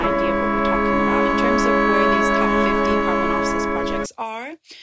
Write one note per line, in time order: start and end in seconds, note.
0.00 4.06 C#3
0.00 4.06 G#3
0.00 4.06 E4
0.00 4.06 C#5